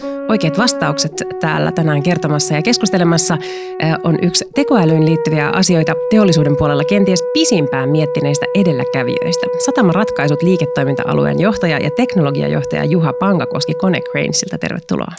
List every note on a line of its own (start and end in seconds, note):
0.00 1.10 C#4
1.12 4.51 F#4
4.53 5.66 A#4
5.67 15.00 B4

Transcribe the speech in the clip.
Oikeat vastaukset täällä tänään kertomassa ja keskustelemassa on yksi tekoälyyn liittyviä asioita teollisuuden puolella kenties pisimpään miettineistä edelläkävijöistä. Sataman ratkaisut liiketoiminta-alueen johtaja ja teknologiajohtaja Juha Pangakoski Cranesilta. Tervetuloa.